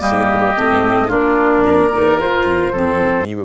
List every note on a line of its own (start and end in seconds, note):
0.00 0.55 G3
0.00 0.55 A#3
0.00 1.07 G4
0.00 1.10 D#5
0.55 1.10 A3
0.55 1.08 C4
1.07 2.18 A#3
1.07 1.90 D4
1.07 1.62 F4
1.07 2.20 D5
1.65 2.72 A#4
1.92 2.18 D#4
2.18 2.72 F4
2.18 3.25 C5
2.72 3.25 F3
2.72 3.25 C4
2.72 3.25 A4